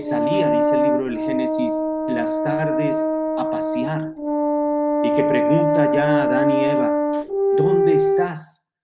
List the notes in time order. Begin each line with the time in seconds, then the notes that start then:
0.00 D4
1.06 D#4
4.16 D4
7.28 G4